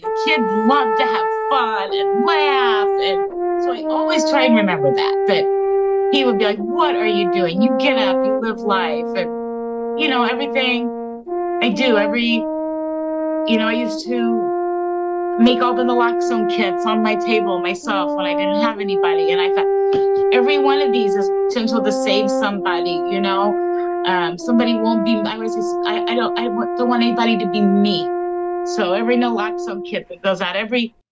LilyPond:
\new Staff \with { instrumentName = "horn" } { \time 4/4 \tempo 4 = 64 a'2 g'4. f'8 | dis'4 g'2 f'4 | c'4 ais2. | f'8 d'8 dis'2 f'4~ |
f'2. d'4 | g'2. c'4 | f'2 e'4 f'4~ | f'1 | }